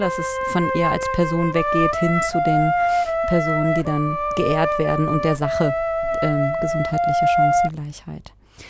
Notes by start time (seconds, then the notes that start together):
0.00 C5
1.53 D5
1.92 E5
2.31 F5
3.05 E5
3.84 D5
5.40 E5
6.91 F5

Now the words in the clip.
dass es von ihr als Person weggeht hin zu den Personen, die dann geehrt werden und der Sache ähm, gesundheitliche Chancengleichheit.